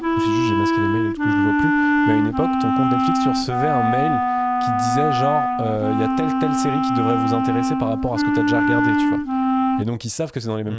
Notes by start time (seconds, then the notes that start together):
0.00 E4
1.16 D4
2.31 C4
3.47 B3
5.79 C4
8.12 D4
9.24 C4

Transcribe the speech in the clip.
ou c'est juste j'ai masqué les mails et du coup je le vois plus, mais à une époque, ton compte Netflix, tu recevais un mail qui disait genre, euh, il y a telle telle série qui devrait vous intéresser par rapport à ce que tu as déjà regardé, tu vois. Et donc ils savent que c'est dans les mêmes Mm.